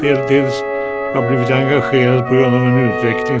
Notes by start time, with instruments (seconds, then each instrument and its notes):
0.00 tuba C#4, trombone G#4, horn C#5, trumpet E5
1.12 tuba A#3, trombone F#4
2.24 tuba B3, horn B4, trumpet D#5
2.85 horn A4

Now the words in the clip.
det, det dels har jag blivit engagerad på grund av en utveckling